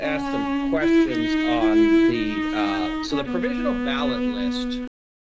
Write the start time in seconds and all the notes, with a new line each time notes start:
0.01 C#4
0.81 E4
1.09 D#4
1.60 E4
2.13 D#4
3.11 C#4
3.26 B3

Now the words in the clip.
ask some questions on the uh, so the provisional ballot list.